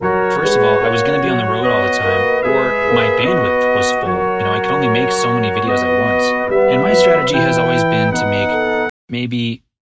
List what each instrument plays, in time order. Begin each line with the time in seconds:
0.00 tuba F#3, trombone F#4, horn A#4, trumpet C#5
0.42 tuba G#3, horn B4
0.82 tuba A#3, horn C#5
1.23 tuba F#3
1.61 tuba B3, trumpet D#5
2.03 tuba A#3, horn B4
2.42 tuba G#3, trombone G#4, trumpet E5
2.88 tuba A#3
3.22 tuba B3, trombone F#4, trumpet D#5
4.03 tuba F#3, horn A#4, trumpet C#5
5.65 tuba B3, trumpet D#5
5.71 horn B4
6.49 tuba G3, trombone B3, trumpet E5
6.90 tuba F#3
7.30 tuba E3, trombone E4, trumpet G5
8.11 tuba B3, trombone D#4, trumpet F#5
8.50 horn A4